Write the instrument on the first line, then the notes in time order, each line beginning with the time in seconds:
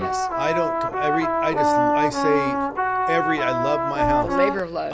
trombone
0.00 F#4
0.30 E4
0.92 F#4
1.21 E4
1.54 D4
2.12 C#4
2.76 F#4
3.37 E4
3.95 D4
4.26 C#4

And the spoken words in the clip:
Yes. I don't. t- Every I just I say every I love my house. The labor of love.